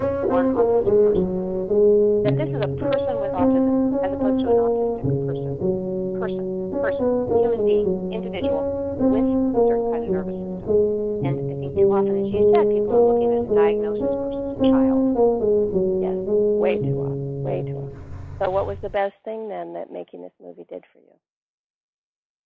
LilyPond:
\new Staff \with { instrumentName = "tuba" } { \time 4/4 \tempo 4 = 107 cis'8 c'8 ais8 gis8 fis4 gis4 | cis4 cis'4 c'4 cis'8 c'8 | ais4 cis4 fis2 | cis'8 b8 ais8 gis8 fis4 cis'4 |
c'4 ais4 fis4 gis4 | cis4 g4 gis4 ais4 | gis4 cis'4 c'4 ais8 gis8 | fis4 gis4 cis2 | }